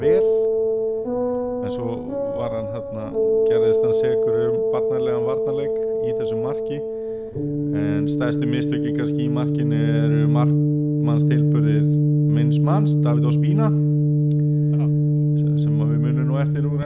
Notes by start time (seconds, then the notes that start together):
0.00 A3
1.04 B3
2.07 C#4
3.11 A3
7.35 D3